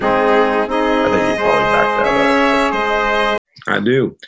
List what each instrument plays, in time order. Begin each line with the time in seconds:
0.01 bassoon G#3, saxophone C4, trumpet D#4, violin G#4
0.66 bassoon C4, saxophone D#4, trumpet G#4, violin D#5
1.37 bassoon G#3, saxophone G#4, trumpet C5
2.03 bassoon C#4, trumpet C#5, violin E5
2.71 bassoon G#3, trumpet C5, violin D#5